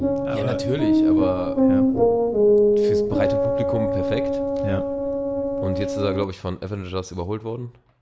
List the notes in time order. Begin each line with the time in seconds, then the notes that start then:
0.00 C#4
0.78 D#4
1.18 C#4
1.55 C4
1.97 A#3
2.32 G#3
3.12 C#4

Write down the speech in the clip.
Aber, ja, natürlich, aber Ja, fürs breite Publikum perfekt. ja. Und jetzt ist er, glaube ich, von Avengers überholt worden.